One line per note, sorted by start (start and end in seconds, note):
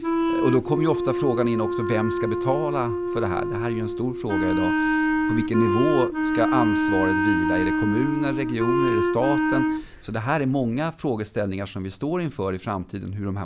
0.00 0.60 E4
0.60 4.27 F4
4.27 5.49 D#4
5.50 6.11 F4
6.11 8.55 D#4
8.56 9.17 F4
9.18 9.79 D#4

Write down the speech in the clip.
Och då kommer ju ofta frågan in också, vem ska betala för det här? Det här är ju en stor fråga idag på vilken nivå ska ansvaret vila? Är det kommuner, regioner, är det staten? Så det här är många frågeställningar som vi står inför i framtiden, hur de här